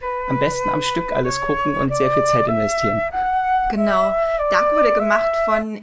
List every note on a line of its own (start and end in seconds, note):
0.01 1.23 B4
1.23 1.86 C#5
1.89 2.47 D5
2.47 3.10 E5
3.11 3.73 F#5
3.76 4.38 E5
4.38 4.99 D5
4.99 5.61 E5